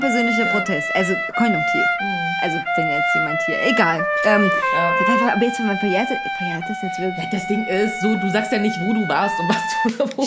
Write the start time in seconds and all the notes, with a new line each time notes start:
0.00 F5
0.65 E5
1.33 F5
1.98 G5
2.65 F5
3.28 E5
3.97 D5
4.62 C5
5.27 G5
6.60 F#5
9.22 A5